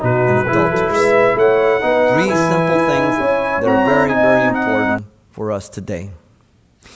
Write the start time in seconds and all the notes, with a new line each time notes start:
0.00 B2 D#4 F#4 B4
0.46 E3 E4 G#4
0.70 F#3 A4
0.89 G#3 E5
0.95 B4
1.35 A3 C#5 F#5
1.81 B3 D#4 B4
2.27 E3 E4 G#5
2.71 E4
2.95 D#4
3.17 C#4 C#5
3.64 C4 F#4 A#5
3.85 E4
4.07 D#4 D#5 G#5
4.54 F#5